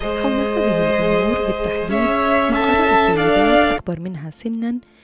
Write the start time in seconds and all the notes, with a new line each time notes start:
0.00 G#3 G#4 C5 D#5
1.88 C#4 C#5 E5
2.52 A4 E5 A5
3.14 D4 D5 F5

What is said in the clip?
حول هذه الأمور بالتحديد مع آراء سيدات أكبر منها سنا